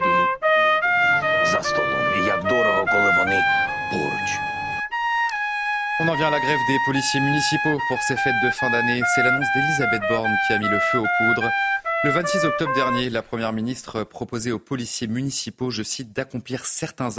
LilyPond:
\new Staff \with { instrumentName = "trumpet" } { \time 4/4 \tempo 4 = 147 c''4 dis''4 f''4 dis''4 | d''2 dis''4 f''4 | g''4 gis''2. | ais''4 gis''2 ais''4~ |
ais''4 gis''2 ais''8 gis''8 | g''4 gis''4 f''4 g''4 | f''8 dis''8 g''4 e''4 f''4 | g''4 e''4 d''4 c''4 | }